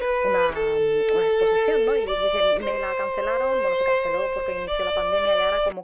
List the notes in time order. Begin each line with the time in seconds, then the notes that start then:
0.00 B4
0.55 A4
2.06 D5
2.61 C5
4.67 D5